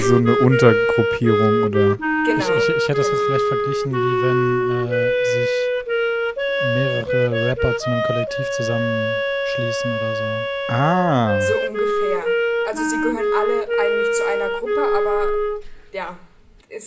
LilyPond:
\new Staff \with { instrumentName = "clarinet" } { \time 4/4 \tempo 4 = 123 g'8 gis'8 ais'4. gis'4 g'8 | dis'4 ais'4 gis'2 | fis'2 b'2 | ais'4 cis''4. b'8 cis''8 ais'8 |
dis''4 cis''2.~ | cis''2. c''4 | gis'4 ais'4 dis'4 gis'4 | ais'2 gis'2 | }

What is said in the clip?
so eine Untergruppierung oder. Genau. Ich, ich, ich hätte das genau. jetzt vielleicht verglichen, wie wenn äh, sich mehrere Rapper zu einem Kollektiv zusammenschließen oder so. Ah. So ungefähr. Also sie gehören alle eigentlich zu einer Gruppe, aber ja, es